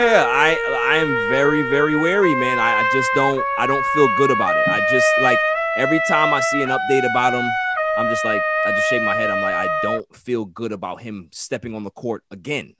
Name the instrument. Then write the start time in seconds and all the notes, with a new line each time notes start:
trumpet
0.00 A#4
2.21 C5
3.36 C#5
4.45 D#5
5.54 E5
6.66 F#5
7.76 D#5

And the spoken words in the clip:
Yeah, I I am very very wary, man. I, I just don't I don't feel good about it. I just like every time I see an update about him, I'm just like I just shake my head. I'm like I don't feel good about him stepping on the court again.